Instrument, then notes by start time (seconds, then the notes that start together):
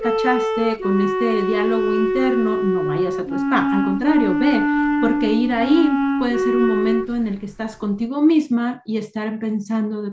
clarinet
0.00 A4
0.79 F#4
3.25 C#4
4.00 D4
5.54 C#4
6.29 F#4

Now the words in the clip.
cachaste con este diálogo interno, no vayas a tu spa, al contrario, ve, porque ir ahí puede ser un momento en el que estás contigo misma y estar pensando de